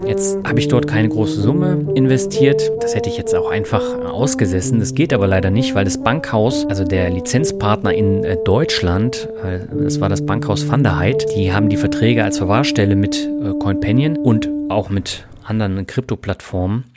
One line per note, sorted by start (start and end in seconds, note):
0.00 0.44 G3
0.46 0.91 D3
0.91 1.37 D#3
1.39 1.85 D3
1.85 2.32 G3
2.33 2.77 A3
2.77 3.23 A#3
3.23 3.69 A3
3.71 4.17 B3
4.17 4.62 C4
4.62 5.08 C3
5.09 5.54 B3
5.54 6.00 C4
6.00 6.46 C#4
6.48 6.93 D4
6.93 7.37 B3
7.37 7.83 G3
7.83 9.68 A3
9.71 11.09 D3
11.09 11.55 A3
11.55 14.78 D4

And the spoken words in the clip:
Jetzt habe ich dort keine große Summe investiert. Das hätte ich jetzt auch einfach ausgesessen. Das geht aber leider nicht, weil das Bankhaus, also der Lizenzpartner in äh, Deutschland, äh, das war das Bankhaus Van der Heid, die haben die Verträge als Verwahrstelle mit äh, CoinPanion und auch mit anderen Krypto-Plattformen.